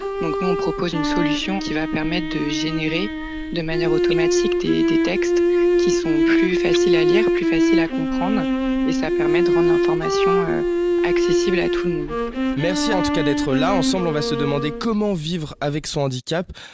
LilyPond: \new Staff \with { instrumentName = "viola" } { \time 4/4 \tempo 4 = 129 g'2 d'4 dis'4~ | dis'1 | f'2 e'4 f'4~ | f'4 e'4 f'2 |
e'4 c'2~ c'8 f'8~ | f'4. g'4 f'4.~ | f'2 ais8 c'8 d'4~ | d'4 c'4 ais2 | }